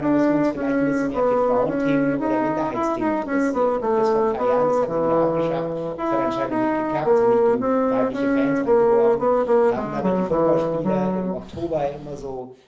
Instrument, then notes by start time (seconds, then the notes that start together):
bassoon
0.00 D4
0.55 C#4
1.13 B3
1.67 C#4
2.19 D#4
2.73 E4
2.99 D#4
3.25 C#4
3.52 B3
3.80 A3
4.37 B3
4.87 E3
5.97 E4
6.49 D#4
7.03 A#3
7.60 C4
8.12 C#4
8.65 A#3
9.18 B3
9.46 A#3
9.75 G#3
10.02 F#3
10.30 E3
10.83 F#3